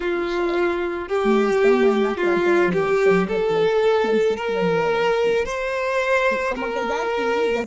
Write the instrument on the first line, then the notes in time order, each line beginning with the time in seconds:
violin
0.00 F4
1.08 G4
2.17 F4
2.72 G4
3.28 A4
4.36 A#4
5.45 C5
6.55 A#4